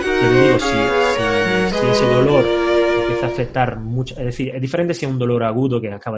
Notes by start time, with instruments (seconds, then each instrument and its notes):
0.00 cello D#4, viola F#4, violin A#4 F#5
0.32 violin C5
0.59 cello C#4, viola G#4, violin C#5 F5
0.87 cello B3
1.16 cello A#3, viola A#4, violin F#5
1.44 cello F#3
1.71 cello G#3, viola G#4, violin B4 D#5
1.99 viola F#4
2.28 cello A#3, viola F4, violin A#4 D5